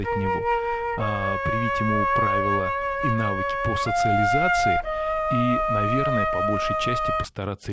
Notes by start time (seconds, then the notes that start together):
0.03 A#4
0.99 C#5
3.85 F5
4.83 D#5